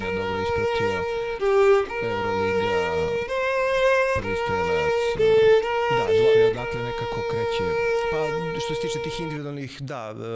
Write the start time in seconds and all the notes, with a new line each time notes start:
0.00 A#4
1.39 G4
1.89 A#4
3.27 C5
4.23 A#4
5.17 A4
5.62 A#4
6.07 A4
6.56 A#4